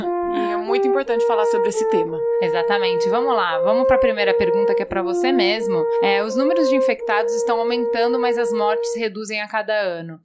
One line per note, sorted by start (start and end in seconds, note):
0.01 0.66 F4
0.66 1.01 G4
1.06 1.73 A#4
1.73 2.07 A4
2.08 3.48 A#4
3.49 4.15 C5
4.15 4.85 A#4
4.90 5.56 F4
5.56 6.25 A#4
6.26 6.96 C5
6.99 9.06 A#4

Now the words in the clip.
E é muito importante falar sobre esse tema. Exatamente. Vamos lá, vamos para a primeira pergunta que é para você mesmo. É, os números de infectados estão aumentando, mas as mortes reduzem a cada ano.